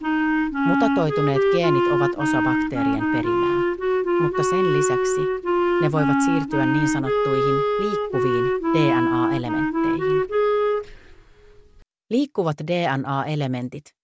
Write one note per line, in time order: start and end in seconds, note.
0.00 0.50 D#4
0.50 1.04 C#4
1.06 1.33 G#4
1.33 1.60 G4
1.60 2.14 F4
2.15 2.70 D#4
2.71 2.97 C#4
2.97 3.22 D#4
3.22 3.76 F4
3.77 4.03 F#4
4.03 4.30 F4
4.31 5.39 F#4
5.43 5.91 F4
5.91 6.45 C#4
6.48 7.02 D#4
7.03 8.09 G#4
8.09 8.59 F#4
8.59 9.41 E4
9.45 9.71 D#4
9.71 9.97 E4
9.97 10.24 F#4
10.28 10.82 G#4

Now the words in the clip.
Mutatoituneet geenit ovat osa bakteerien perimää, mutta sen lisäksi ne voivat siirtyä niin sanottuihin liikkuviin DNA-elementteihin. Liikkuvat DNA-elementit